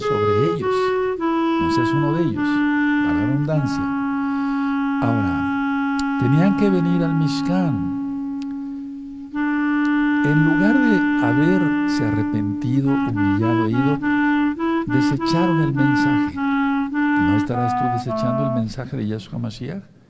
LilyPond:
\new Staff \with { instrumentName = "clarinet" } { \time 4/4 \tempo 4 = 103 gis'4 fis'4 e'2 | d'2 cis'2~ | cis'1~ | cis'1 |
d'1~ | d'2 cis'8 d'8 e'8 cis'8 | d'4 e'8 d'8 e'4 d'4 | cis'4 d'4 b4 a4 | }